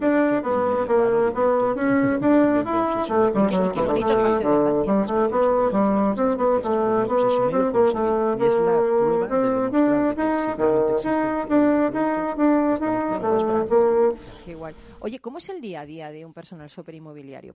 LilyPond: \new Staff \with { instrumentName = "bassoon" } { \time 4/4 \tempo 4 = 136 d'4 b4 ais4 b4 | cis'4 d'4 e'4 a8 g8 | fis8 e16 d16 a4 d4 g8 a8 | b4 g4 c'8 b8 a4 |
b4 c'8 ais8 a4 ais4~ | ais4 c'4 d'4 dis'4 | dis4 dis'4 d'4 dis'4 | d'4 dis'4 a4 ais4 | }